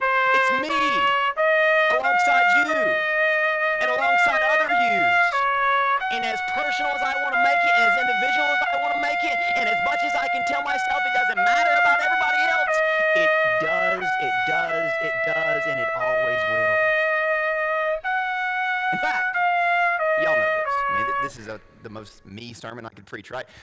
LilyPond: \new Staff \with { instrumentName = "trumpet" } { \time 4/4 \tempo 4 = 90 c''4 cis''4 dis''4 f''4 | dis''2 f''8 dis''8 f''4 | cis''4 fis''2 f''4 | fis''4 f''2. |
fis''4 f''4 fis''4 dis''4~ | dis''8 e''8 fis''4 e''2 | dis''2. fis''4~ | fis''4 f''4 dis''4 cis''4 | }